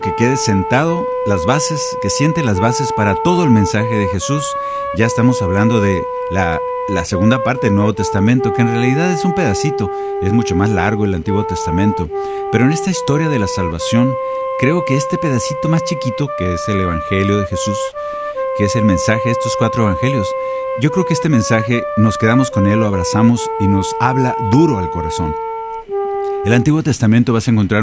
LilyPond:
\new Staff \with { instrumentName = "saxophone" } { \time 4/4 \tempo 4 = 72 a'4 b'2 a'4~ | a'8 b'8 cis''4 b'2~ | b'8 c''8 b'8 a'8 g'2~ | g'4. a'4 g'4 b'8~ |
b'8 c''2. d''8~ | d''4 c''8 d''8 c''2~ | c''4 b'8 cis''8 d''4 c''8 b'8 | a'2. g'4 | }